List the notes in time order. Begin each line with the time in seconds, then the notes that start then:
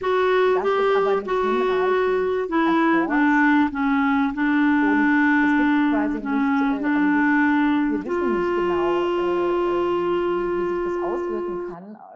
0.01 F#4
0.61 G4
1.25 F#4
2.49 E4
3.07 D4
3.71 C#4
4.34 D4
6.20 C#4
6.80 D4
8.05 F4